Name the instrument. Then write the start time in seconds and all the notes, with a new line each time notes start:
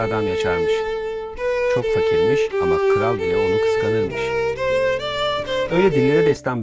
violin
0.00 A4
1.37 B4
1.82 A4
2.51 G4
3.18 A4
4.10 A#4
4.56 C5
4.99 D5
5.45 C5
5.69 A#4
5.90 A4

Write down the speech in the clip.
adam yaşarmış. Çok fakirmiş ama kral bile onu kıskanırmış. Öyle dillere destan